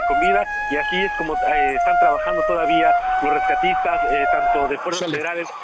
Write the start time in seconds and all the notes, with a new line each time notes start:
0.00 F5
0.44 G#5
1.30 F#5
1.73 F5
2.13 D#5
2.57 F5
2.99 F#5
3.85 F5